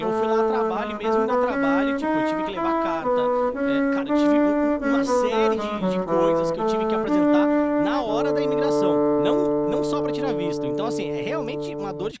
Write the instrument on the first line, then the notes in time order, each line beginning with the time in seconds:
bassoon
0.00 A3
0.73 G#3
1.02 A3
1.27 B3
1.49 C#4
2.00 D#4
2.55 E4
3.02 B3
3.53 C#4
4.07 D4
4.79 C#4
5.05 B3
5.29 A3
5.56 G#3
5.80 F#3
6.05 E3
6.57 A3
7.06 D4
8.05 D3